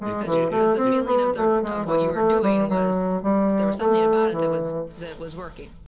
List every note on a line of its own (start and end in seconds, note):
0.00 0.25 G#3
0.25 0.50 E3
0.50 0.76 A3
0.76 1.03 C4
1.05 1.32 B3
1.37 1.62 A3
1.62 1.86 G#3
1.86 2.13 E3
2.14 2.41 A3
2.41 2.68 G3
2.69 3.22 F#3
3.22 3.76 G3
3.78 4.31 A3
4.31 4.85 E3